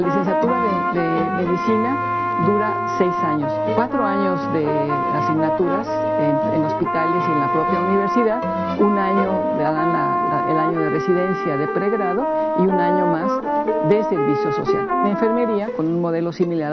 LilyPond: \new Staff \with { instrumentName = "trombone" } { \time 4/4 \tempo 4 = 123 cis'8 dis'8 f'4 fis'4 f'4~ | f'2. dis'4 | cis'4. dis'8 f'4 dis'8 cis'8 | dis'2 f'2~ |
f'4 e'4 f'4 dis'4 | f'2 g'2~ | g'4 dis'4 d'4 c'8 d'8 | dis'4 gis'4 g'8 f'8 e'4 | }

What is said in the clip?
licenciatura de, medicina dura seis años, cuatro años de asignaturas en, hospitales y en la propia universidad, un año dan el año de residencia de pregrado y un año más de servicio social. De enfermería, con un modelo similar